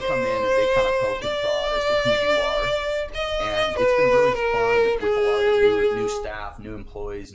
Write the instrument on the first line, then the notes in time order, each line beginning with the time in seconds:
violin
0.00 C5
1.21 D5
3.14 D#5
3.76 B4
4.35 A#4
5.00 G#4